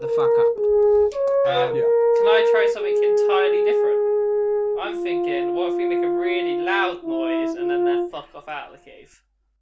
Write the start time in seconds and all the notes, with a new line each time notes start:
0.00 A#4
0.55 G#4
1.12 C#5
1.53 B4
1.67 A#4
2.76 G#4
4.83 F4
7.02 E4
7.56 F4